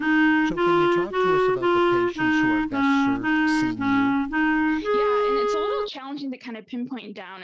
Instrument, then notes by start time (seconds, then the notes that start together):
clarinet
0.00 D#4
0.54 F4
1.10 F#4
1.58 F4
2.15 D#4
2.69 C#4
3.20 D#4
3.77 C#4
4.28 D#4
4.81 G#4